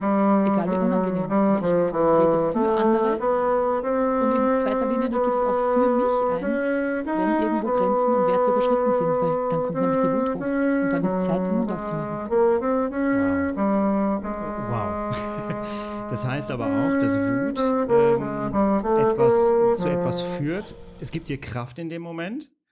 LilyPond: \new Staff \with { instrumentName = "bassoon" } { \time 4/4 \tempo 4 = 94 g4 fis4 g8 f8 e4 | a4 b4 c'2 | b2 cis'4 dis'4 | b2.~ b16 c'8.~ |
c'16 cis'4 fis4 gis4 ais8 c'16~ | c'16 cis'4 g4 gis4.~ gis16~ | gis2 cis'4. c'8 | ais8 gis8 g8 a8 ais4 f4 | }